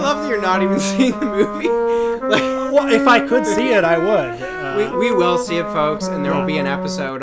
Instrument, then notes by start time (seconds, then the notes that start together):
bassoon
0.00 G#3
0.52 G3
1.10 G#3
1.62 A#3
2.20 C4
2.73 C#4
3.29 D#4
3.81 F4
4.40 F#4
4.90 B3
5.45 G#3
5.99 F#3